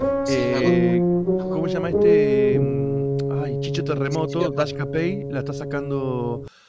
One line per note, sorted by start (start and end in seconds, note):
0.00 0.62 C#4
0.62 1.25 F3
1.25 1.88 F#3
1.92 2.53 G#3
2.53 6.47 C#3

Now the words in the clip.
Eh, ¿Cómo se llama este? Mm, ay, Chicho Terremoto, Dash Capey, la está sacando